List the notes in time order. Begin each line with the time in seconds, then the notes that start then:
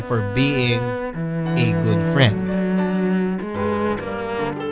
0.00 B3
1.14 E3
2.25 F#3
3.41 G#3
4.00 A#3